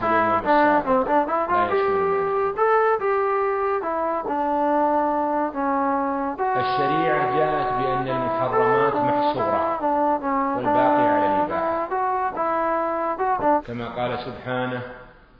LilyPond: \new Staff \with { instrumentName = "trombone" } { \time 4/4 \tempo 4 = 141 e'4 d'4 c'8 d'8 e'8 f'8 | g'2 a'4 g'4~ | g'4 e'4 d'2~ | d'4 cis'2 fis'4~ |
fis'2. e'4 | a'4 d'4 e'4 d'4 | cis'4 d'2 e'4 | fis'4 e'2 fis'8 d'8 | }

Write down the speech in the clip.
بالأمم السابقة. لا يشملنا نحن. الشريعة جاءت بأن المحرمات محصورة والباقي على الإباحة. كما قال سبحانه